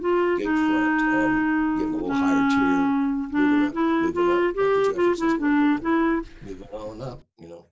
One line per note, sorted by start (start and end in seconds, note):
0.00 0.41 F4
0.41 2.05 D#4
2.05 3.29 C#4
3.30 3.71 D4
3.72 4.12 E4
4.12 4.54 F4
4.54 4.94 G4
4.94 5.15 F4
5.17 5.38 E4
5.38 5.79 D4
5.80 6.22 E4